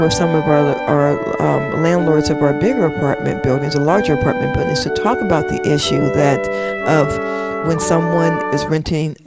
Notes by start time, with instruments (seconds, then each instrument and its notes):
0.00 tuba B3, trombone D4, horn B4, trumpet G5
0.97 tuba C#4, trombone E4, horn A4, trumpet E5
1.96 tuba D4, trombone D4, trumpet F#5
2.95 tuba C#4
3.87 tuba B3, horn B4, trumpet G5
4.85 tuba A3, horn F#4, trumpet F#5
5.81 tuba G3, horn B4, trumpet E5
6.79 trombone C#4, horn A4
7.72 trumpet D5
7.78 tuba F#3, trombone D4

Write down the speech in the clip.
with some of our, our um, landlords of our bigger apartment buildings, or larger apartment buildings, to talk about the issue that of when someone is renting